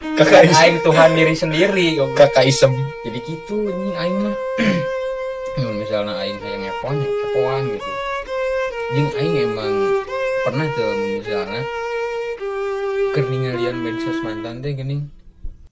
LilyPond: \new Staff \with { instrumentName = "violin" } { \time 4/4 \tempo 4 = 131 dis'4 ais'4 c''4 ais'4~ | ais'1 | c''1~ | c''2 ais'4 gis'4~ |
gis'4 cis''4 c''4 ais'4 | gis'4 g'4 c''4 ais'4~ | ais'8 gis'8 ais'2 g'4~ | g'4. f'8 e'2 | }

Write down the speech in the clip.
Naon. aing Tuhan diri sendiri goblok. kakaisem. Jadi gitu anjing aing mah misalnya aing hayang ngepoan ya kepoan gitu. Jeung aing emang pernah tuh misalnya keur ningalian medsos mantan teh gini.